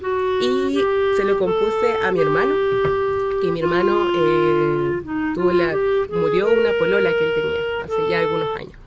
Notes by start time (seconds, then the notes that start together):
0.00 F#4
0.72 G4
1.43 A4
2.14 G4
3.59 F4
5.03 D#4
5.35 F4
5.70 G4
6.08 G#4
6.42 A#4
7.87 A4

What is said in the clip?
y se lo compuse a mi hermano, que mi hermano eh, tuvo la, murió una polola que él tenía hace ya algunos años.